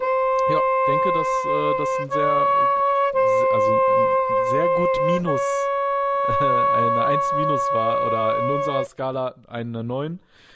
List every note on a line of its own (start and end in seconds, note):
0.00 2.07 C5
2.08 3.12 C#5
3.12 5.21 C5
5.23 8.87 C#5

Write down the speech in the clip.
ja, denke, dass äh, das ein sehr, also ein sehr gut Minus, äh, eine 1 Minus war oder in unserer Skala eine 9